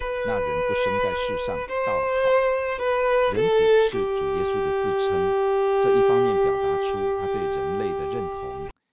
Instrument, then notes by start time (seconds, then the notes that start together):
violin
0.00 B4
1.68 C5
2.78 B4
3.35 A4
3.92 G4